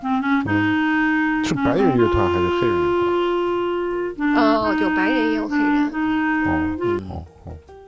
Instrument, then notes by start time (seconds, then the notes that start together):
clarinet
0.02 C4
0.21 C#4
0.45 D#4
1.53 C#4
1.75 C4
1.96 F4
4.16 D4
4.60 D#4
5.47 D4
5.90 D#4
6.77 F4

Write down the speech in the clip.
嗯，是白人乐团还是黑人乐团？哦，有白人也有黑人。哦，嗯，哦哦